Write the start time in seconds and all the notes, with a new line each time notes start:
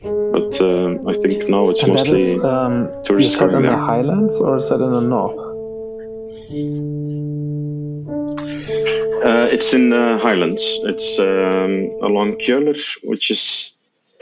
0.03 G#3
0.51 C#4
1.03 G#3
1.56 A3
2.10 B3
2.63 C#4
3.14 D4
3.66 D3
4.16 A3
6.49 D3
8.08 D4
8.66 A3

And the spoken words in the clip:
But uh, I think now it's and mostly that is, um, tourists. Is that in there. the highlands or is that in the north? Uh, it's in the highlands. It's um, along Kjölur, which is.